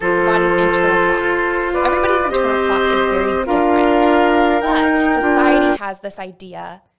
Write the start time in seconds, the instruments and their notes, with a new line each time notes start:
0.00 bassoon F3, clarinet F4, oboe A4, flute C5
1.15 bassoon F4
1.73 oboe B4, flute D5
2.29 bassoon C4, clarinet G4, oboe C5, flute D#5
3.45 bassoon D4, clarinet F4, oboe A#4, flute F5
4.61 clarinet D#4, bassoon D#4, flute G5
5.19 bassoon D4, clarinet F4